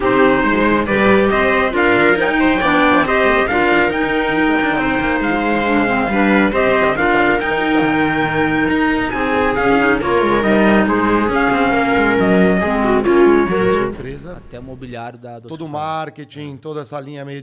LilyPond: <<
  \new Staff \with { instrumentName = "trumpet" } { \time 4/4 \tempo 4 = 138 c''2 d''4 dis''4 | f''4 g''2 dis''4 | f''4 g''2. | f''2. dis''4 |
f''4 g''2. | ais''4 gis''4 f''4 cis''4 | dis''4 c''4 f''2 | dis''2 cis''2 | }
  \new Staff \with { instrumentName = "viola" } { \time 4/4 g'4 c''4 b'4 c''4 | ais'4. c''8 d''4 c''4 | ais'2. c''4~ | c''2 b'4 c''4 |
ais'1~ | ais'4 gis'2 ais'4~ | ais'4 gis'2 ais'4~ | ais'4 gis'8 fis'8 f'4 ais'4 | }
  \new Staff \with { instrumentName = "clarinet" } { \time 4/4 dis'2 g'2 | f'4 dis'4 d'4 g'4 | f'4 dis'2.~ | dis'4 d'8 c'8 d'4 g'4 |
f'4 dis'2.~ | dis'2 cis'8 dis'8 f'4 | dis'2 cis'2~ | cis'4 c'4 cis'4 fis'4 | }
  \new Staff \with { instrumentName = "cello" } { \time 4/4 c'4 gis4 g4 c'4 | d'4 dis'4 b4 c'4 | d'4 dis'4. d'8 c'8 ais8 | gis2 g4 c'4 |
d'4 dis'4 dis2 | dis'4 c'4 cis'4 ais8 gis8 | g4 gis4 cis'8 c'8 ais8 gis8 | fis4 gis4 ais8 gis8 fis8 gis8 | }
>>